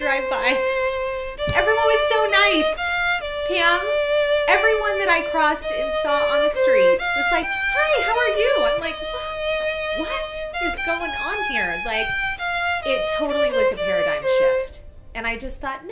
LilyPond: \new Staff \with { instrumentName = "violin" } { \time 4/4 \tempo 4 = 131 c''2. d''4~ | d''4 dis''4 f''4 d''4~ | d''1~ | d''16 dis''4 d''4 c''4 f''8.~ |
f''16 g''4 f''8 dis''8 d''4 dis''8.~ | dis''2. f''8 g''8 | gis''2 g''4 f''4 | dis''4 d''8 c''8 d''4 c''4 | }